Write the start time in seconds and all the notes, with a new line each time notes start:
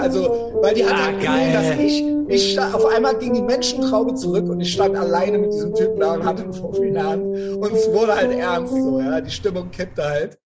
0.00 C4
0.25 A#3
0.53 A3
0.76 G3
1.26 C4
1.75 D4
2.28 G3
2.73 A3
3.26 B3
3.75 C4
4.22 F3
4.75 G3
5.23 G#3
5.72 A3
5.95 G3
6.21 F#3
6.71 G3
7.69 A3
8.20 B3
8.69 C4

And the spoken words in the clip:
Also, weil die hat Ah, halt gesehen, geil. dass ich, ich sta- auf einmal ging die Menschentraube zurück und ich stand alleine mit diesem Typen da und hatte einen Profi in der Hand. Und es wurde halt ernst so, ja. Die Stimmung kippte halt.